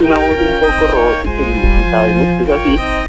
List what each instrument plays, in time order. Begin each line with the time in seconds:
0.00 cello D#4, horn G4, viola A#4, oboe G5
0.33 cello C#4, horn F4
0.62 cello C4, horn D#4, viola D#5
0.95 cello A#3, viola C#5
1.24 cello G#3, horn F4, viola C5, oboe G#5
1.56 cello G3
1.84 cello F3
2.47 cello A#3, viola C#5, oboe G5
2.77 cello C4, horn D#4, viola D#5